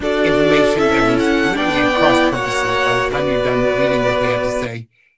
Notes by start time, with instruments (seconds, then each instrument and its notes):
0.00 cello D4, viola F#4, violin A4 D5
0.75 cello C#4, viola E4, violin E5
1.19 violin F#5
1.53 cello B3, viola D4, violin D5 G5
1.96 viola E4
2.31 cello A#3, viola F#4, violin C#5 F#5
3.11 cello B3, violin B4 D5